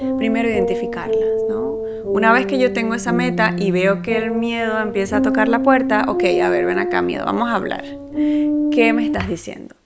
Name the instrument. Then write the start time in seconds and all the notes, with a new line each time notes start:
tuba
0.00 C4
0.52 A#3
1.04 A3
2.04 G3
3.06 F3
4.07 A#3
5.11 C4
6.12 F4
7.11 C#4
8.14 D4